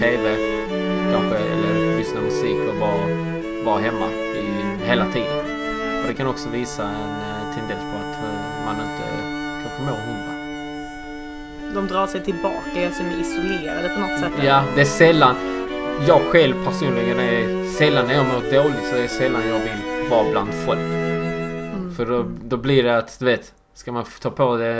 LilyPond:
<<
  \new Staff \with { instrumentName = "violin" } { \time 4/4 \tempo 4 = 88 cis''4 d''4 cis''4 b'4~ | b'4 cis''2 d''4 | e''4 fis''2.~ | fis''1~ |
fis''2 a''4. g''8 | fis''4 e''2 d''4 | cis''2 d''8 e''8 fis''4~ | fis''2 e''2 | }
  \new Staff \with { instrumentName = "violin" } { \time 4/4 a'4. gis'8 a'2 | gis'4 a'2.~ | a'1~ | a'1~ |
a'1~ | a'4 b'4 fis'4. gis'8 | ais'2 b'4 a'8 b'8 | cis''4 b'8 a'8 gis'2 | }
  \new Staff \with { instrumentName = "viola" } { \time 4/4 e'4 d'4 e'4 fis'4 | e'2. d'4~ | d'8 cis'8 d'2.~ | d'1~ |
d'2 e'8 d'8 e'4 | d'2 cis'4 d'8 e'8 | fis'1 | e'4 dis'4 b2 | }
  \new Staff \with { instrumentName = "cello" } { \time 4/4 a8 gis8 fis4 e4 d4 | e4 a4. g8 fis8 d8 | a4 d2.~ | d1~ |
d4 d'4 cis'2 | d'4 gis4. ais8 b4 | fis2 b8 cis'8 d'4 | a4 b4 e2 | }
>>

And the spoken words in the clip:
TV. Kanske eller lyssna musik och bara vara hemma i, hela tiden. Och det kan också visa en eh, tendens på att eh, man inte kanske mår hundra. De drar sig tillbaka, sig mer isolerade på något sätt? Ja, det är sällan jag själv personligen är sällan när jag mår dåligt så är det sällan jag vill vara bland folk. Mm, för då, mm. då blir det att, du vet, ska man ta på